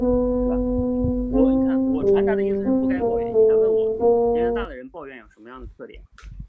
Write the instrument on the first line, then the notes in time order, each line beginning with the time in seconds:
tuba
0.00 B3
1.32 C4
2.01 G3
2.65 C4
3.00 A#3
3.32 A3
3.99 A#3